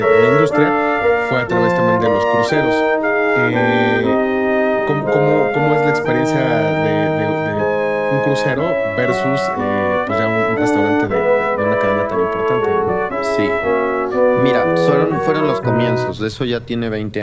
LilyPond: <<
  \new Staff \with { instrumentName = "trumpet" } { \time 4/4 \tempo 4 = 119 e''4 f''2 a''4 | ais''4 g''4 f''4 g''4 | dis''2 f''2 | g''2. gis''4~ |
gis''4 e''2 d''4 | e''4 fis''4 e''4 d''4 | cis''4. d''8 e''2 | d''2 cis''4 b'4 | }
  \new Staff \with { instrumentName = "horn" } { \time 4/4 cis''4 d''2 c''4 | d''4 ais'4 gis'4 g'4~ | g'2 c''4 ais'4~ | ais'2. c''4~ |
c''4 cis''2 b'4 | a'2 b'2 | a'2 gis'4 fis'4~ | fis'4 gis'4 ais'4 fis'4 | }
  \new Staff \with { instrumentName = "trombone" } { \time 4/4 ais'4 a'4 ais'4 f'4~ | f'4 dis'2 d'4 | dis'2. d'4 | dis'1~ |
dis'4 e'4 fis'2 | e'4 d'4 b4 e'4~ | e'4 fis'4 e'4 cis'4 | b2 fis'8 e'8 dis'4 | }
  \new Staff \with { instrumentName = "tuba" } { \time 4/4 a4 d'4 ais4 f4 | ais4 dis'2 b4 | c'4. g8 gis4 ais4 | dis2. gis4~ |
gis4 cis'4 fis4 b4 | cis'4 d'4 gis2 | a4 gis8 fis8 cis'4 ais4 | b4 e4 fis4 b,4 | }
>>